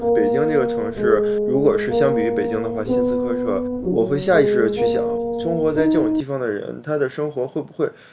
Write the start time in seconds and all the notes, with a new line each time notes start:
0.00 A#3
0.97 G#3
1.89 A#3
2.87 B3
3.84 F#3
4.31 G#3
4.77 A#3
5.75 D#4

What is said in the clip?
北京这个城市，如果是相比于北京的话，新斯科舍，我会下意识的去想，生活在这种地方的人，他的生活会不会